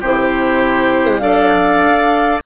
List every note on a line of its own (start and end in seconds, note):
0.00 1.20 C3
0.00 1.21 E4
0.00 1.20 G4
0.00 1.19 C5
1.19 2.40 D4
1.19 2.41 A4
1.19 2.41 D5
1.19 2.39 F5